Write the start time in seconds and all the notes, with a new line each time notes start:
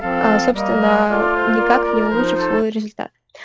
0.00 F3 C4 A4 F5
0.53 G3 A#3 A#4 D#5
1.08 A3 F4 D5
1.34 C5
1.57 A#3 D5
1.84 A#4
2.10 F3 D#4 C5
2.37 A4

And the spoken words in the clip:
А, собственно, никак не улучшив свой результат.